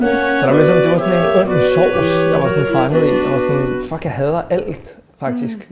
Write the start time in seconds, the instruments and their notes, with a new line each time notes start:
0.00 tuba A#3, viola C#4, clarinet C#5 F#5
0.46 tuba B3, viola F#4, clarinet B4 D5
0.96 viola G4, clarinet C#5 E5
1.22 tuba A#3
1.45 tuba B3, viola F#4, clarinet B4 D5
1.70 clarinet C#5
1.92 tuba E3, viola G4
2.42 tuba F#3, viola F#4, clarinet A#4
2.68 viola E4
2.89 tuba B3, viola D4, clarinet F#4 B4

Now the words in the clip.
så der var ligesom, det var sådan en ond sovs, jeg var sådan fanget i. Jeg var sådan, fuck, jeg hader alt, faktisk.